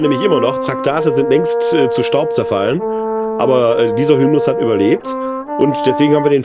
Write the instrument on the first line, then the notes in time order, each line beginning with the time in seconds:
trombone
0.00 C4
0.95 A#3
2.75 A3
3.63 A#3
5.00 C4
5.45 D4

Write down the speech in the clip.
nämlich immer noch. Traktate sind längst äh, zu Staub zerfallen. Aber äh, dieser Hymnus hat überlebt. Und deswegen haben wir den